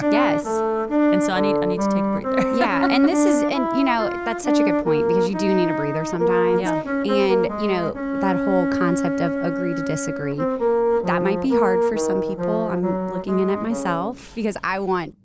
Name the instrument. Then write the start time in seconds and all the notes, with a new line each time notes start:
bassoon
0.00 D4
0.44 A3
0.88 D4
1.33 D3
1.76 G3
2.23 C4
2.66 C#4
3.10 D4
3.52 E4
3.97 F4
4.43 D4
4.84 A#3
5.33 D#4
6.18 A#3
6.63 D#4
6.84 C#4
7.07 C4
7.28 A#3
7.48 G#3
7.93 C#4
10.37 C4
10.58 A#3
11.02 F3
11.49 A#3
11.92 D#3
12.36 F3
12.81 F#3
13.26 G#3
13.67 C#3